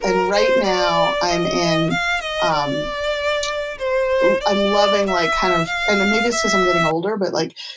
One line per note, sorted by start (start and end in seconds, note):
0.00 0.32 A#4
0.33 0.63 C5
0.63 1.26 D5
1.28 1.90 D#5
1.90 2.20 F5
2.20 2.51 D#5
2.51 3.78 D5
3.78 4.40 C5
4.40 5.04 D5
5.07 5.66 E5
5.66 6.29 F5
6.31 6.91 E5